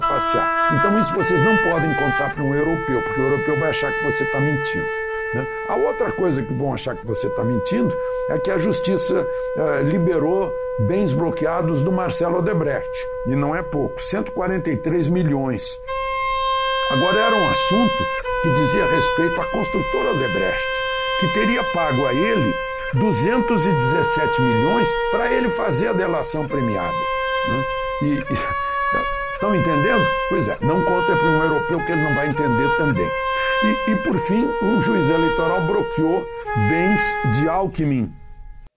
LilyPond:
\new Staff \with { instrumentName = "oboe" } { \time 4/4 \tempo 4 = 51 e'4 a'8 g'8 a'2~ | a'2 b'2~ | b'1~ | b'4. c''2 b'8~ |
b'8 c''2. ais'8~ | ais'2~ ais'8 c''4. | cis''4 c''4 ais'4 gis'8 ais'8 | c''4 ais'2 gis'4 | }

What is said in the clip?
passear. Então, isso vocês não podem contar para um europeu, porque o europeu vai achar que você está mentindo. Né? A outra coisa que vão achar que você está mentindo é que a justiça eh, liberou bens bloqueados do Marcelo Odebrecht, e não é pouco 143 milhões. Agora, era um assunto que dizia respeito à construtora Odebrecht que teria pago a ele 217 milhões para ele fazer a delação premiada. Né? E, e estão entendendo? Pois é, não conta para um europeu que ele não vai entender também. E, e por fim, um juiz eleitoral bloqueou bens de Alckmin